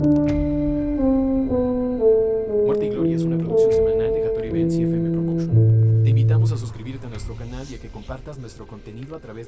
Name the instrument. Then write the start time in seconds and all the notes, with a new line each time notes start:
tuba
0.00 D4
0.96 C4
1.48 B3
1.98 A3
2.47 G#3
2.96 E3
3.48 A3
4.49 E3
5.50 A2